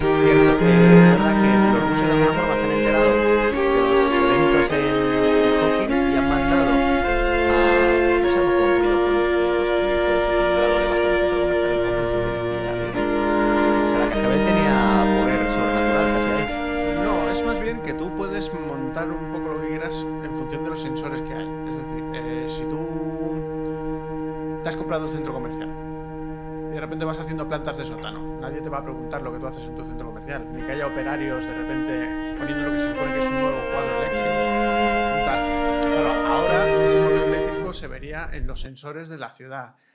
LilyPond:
<<
  \new Staff \with { instrumentName = "violin" } { \time 4/4 \tempo 4 = 51 ais'2 c''4 cis''4 | dis''4 f''2 cis''8 d''8~ | d''2. ais'4 | dis''8 f''2~ f''8 g''4~ |
g''1~ | g''1~ | g''1~ | g''4 f''4. dis''4. | }
  \new Staff \with { instrumentName = "violin" } { \time 4/4 g'8 gis'8 ais'4. gis'8 g'8 f'8 | dis'4 cis'4 c''4 ais'4~ | ais'2. f'4 | ais'4 c''4 ais'2~ |
ais'1~ | ais'1~ | ais'1 | c''2 ais'2 | }
  \new Staff \with { instrumentName = "viola" } { \time 4/4 dis'2. cis'4 | gis'4 f'2.~ | f'2. d'4 | dis'2 d'4 dis'4~ |
dis'1~ | dis'1~ | dis'1~ | dis'2 d'4 g'4 | }
  \new Staff \with { instrumentName = "cello" } { \time 4/4 dis8 f8 g8 dis8 gis4 ais4 | c'4 cis'4 a4 ais4~ | ais2 ais,4 gis4 | g4 gis4 ais4 dis4~ |
dis1~ | dis1~ | dis2 dis'4. d'8 | c'8 ais8 gis4 ais4 dis4 | }
>>